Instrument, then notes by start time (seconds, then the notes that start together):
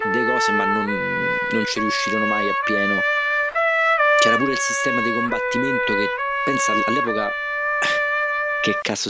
trumpet
0.00 A4
0.86 B4
1.76 C#5
2.62 D5
3.54 E5
3.97 D5
4.39 C#5
5.29 B4
6.17 C#5
7.07 D5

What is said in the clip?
delle cose, ma non, non ci riuscirono mai appieno. C'era pure il sistema di combattimento che pensa all'epoca che cazzo